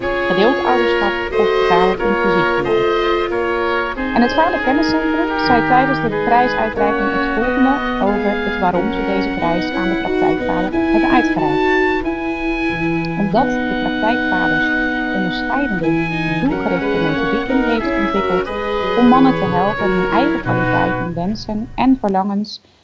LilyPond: <<
  \new Staff \with { instrumentName = "oboe" } { \time 4/4 \tempo 4 = 91 cis''2 dis''4 cis''4 | dis''4 cis''4 c''4 ais'4~ | ais'4~ ais'16 b'4 cis''4 dis''8.~ | dis''16 f''4 fis''2~ fis''8.~ |
fis''16 gis''4 a''4 gis''4.~ gis''16~ | gis''16 fis''2.~ fis''8. | gis''4 fis''2 e''4 | dis''4 cis''2 b'4 | }
  \new Staff \with { instrumentName = "oboe" } { \time 4/4 gis'4 ais'4 c''4 ais'4 | c''4 ais'4 gis'2 | g'4~ g'16 gis'4 fis'4.~ fis'16~ | fis'16 gis'4 ais'4 b'4.~ b'16~ |
b'1~ | b'1~ | b'4 ais'8 b'8 cis''8 ais'8 gis'8 ais'8 | b'2 ais'4 fis'4 | }
  \new Staff \with { instrumentName = "viola" } { \time 4/4 f'2 fis'4 f'4~ | f'2 dis'2~ | dis'2~ dis'16 cis'4 b8.~ | b4~ b16 cis'4 dis'8 e'8 fis'8 dis'16~ |
dis'16 e'4 fis'4 e'4.~ e'16~ | e'16 dis'2.~ dis'8. | e'8 dis'8 cis'4. dis'8 e'8 fis'8 | gis'2 fis'8 e'8 dis'4 | }
  \new Staff \with { instrumentName = "tuba" } { \time 4/4 cis'4 ais4 a4 ais4 | a4 ais4 c'8 cis'8 dis'4~ | dis'16 dis4 gis4 ais4 b8.~ | b16 gis4 fis4 b8 cis'8 dis'8 b16~ |
b16 e'8 dis'4. e'4 e8.~ | e16 b2.~ b8. | e4 fis8 gis8 ais8 b8 cis'4 | gis8 fis8 e8 cis8 fis4 b,4 | }
>>